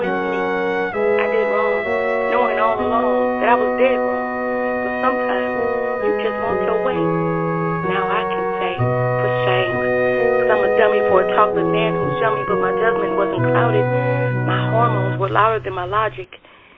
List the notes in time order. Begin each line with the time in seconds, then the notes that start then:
0.00 F#3 C#4 A#4 F#5
0.92 G#3 G#4 B4 E5
1.83 A#3 F#4 C#5
2.77 B3 B4 D#5
5.56 A#3
5.99 G#3 G#4
6.48 F#3
6.92 E3 C#5
7.82 F#3 F#4 A#4
8.77 B2 B4 D#5
9.67 B3 F#4
10.17 A#3
10.59 G#3 G#4
11.08 F#3
11.53 E3 C#5
12.02 C#3
12.46 F#3 A#3 F#4
12.92 E4
13.36 B2 B3 B4
13.85 C#4
14.30 F#3 D#4